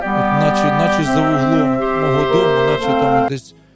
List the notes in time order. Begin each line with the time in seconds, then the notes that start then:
0.00 G3 B3 G4 D5
1.02 C4 E5
1.78 G4 C5
2.28 A#3
2.79 A3 C4 F5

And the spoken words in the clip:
от наче наче за вуглом мого дому, наче там от десь